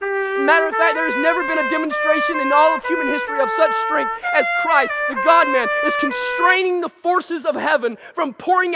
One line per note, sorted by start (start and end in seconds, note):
0.01 0.71 G4
0.71 0.94 A4
0.94 1.39 B4
1.39 1.86 C5
1.90 2.33 D5
2.33 2.80 C5
2.83 3.27 B4
3.27 4.21 A4
4.22 4.67 F5
4.67 4.89 E5
4.89 5.12 D5
5.15 5.62 C5
5.62 6.09 D5
6.09 6.56 B4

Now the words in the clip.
Matter of fact, there has never been a demonstration in all of human history of such strength as Christ, the God man, is constraining the forces of heaven from pouring